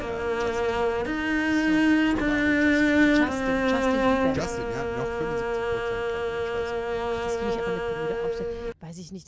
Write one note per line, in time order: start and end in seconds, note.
0.00 1.05 A#3
1.05 2.14 D#4
2.19 3.27 D4
3.27 4.36 C4
4.38 8.72 A#3